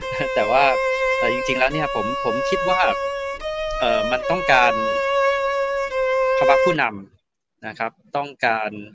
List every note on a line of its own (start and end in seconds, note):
0.01 1.70 C5
1.70 3.39 C#5
3.40 4.23 D#5
4.23 5.90 C#5
5.90 6.75 C5